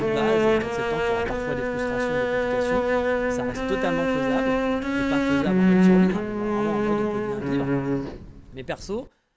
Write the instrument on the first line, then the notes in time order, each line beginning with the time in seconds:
cello
0.00 A3
0.61 A#3
1.29 B3
3.55 C4
4.82 C#4
5.45 F#3
6.12 G#3
7.40 C#3